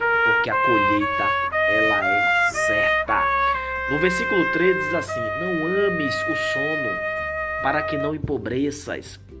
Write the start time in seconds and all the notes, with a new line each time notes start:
0.00 A#4
0.51 C5
0.99 C#5
1.51 D#5
2.01 F5
2.53 D#5
3.07 C#5
3.54 C5
5.08 D#5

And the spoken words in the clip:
porque a colheita ela é certa. No versículo 3 diz assim: Não ames o sono, para que não empobreças.